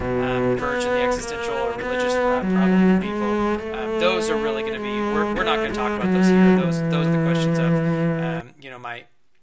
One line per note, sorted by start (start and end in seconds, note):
0.00 0.57 B2
0.59 1.19 B3
1.19 1.79 A#3
1.81 2.41 B3
2.41 3.01 F#3
3.02 3.59 G#3
3.59 4.76 A3
4.76 5.36 G#3
5.38 5.68 A3
5.70 6.00 G#3
6.02 6.60 F#3
6.60 8.40 E3